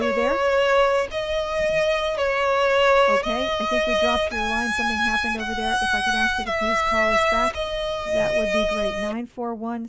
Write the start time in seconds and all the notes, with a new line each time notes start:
0.00 C#5
1.11 D#5
2.17 C#5
3.22 D#5
4.31 G#5
5.39 F#5
6.45 E5
7.54 D#5